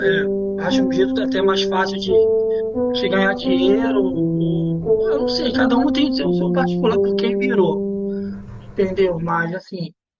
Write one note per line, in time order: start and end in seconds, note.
0.00 0.69 G3
0.69 1.38 C4
1.38 2.07 G3
2.08 2.74 A3
2.74 3.43 B3
3.44 4.13 C4
4.13 4.82 E3
4.85 5.18 A3
5.18 5.52 B3
5.53 6.22 C4
6.22 6.90 F3
6.90 8.28 G3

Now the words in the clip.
É, acho um jeito até mais fácil de, de ganhar dinheiro, ou, eu não sei, cada um tem o seu, seu particular por quem virou, entendeu? Mas, assim,